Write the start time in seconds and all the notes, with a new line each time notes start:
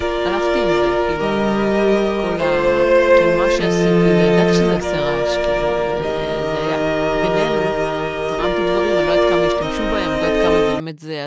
0.00 A#3 F4 A#4 D5
1.18 G3 G4 D#5
2.38 A3 F4 C5
3.58 F3 A4 D#5
4.79 A#3 A#4 D5
5.98 D#3 G4 D#5
8.38 A#3 F4 D5
9.60 C4 D#4 D#5
10.19 A4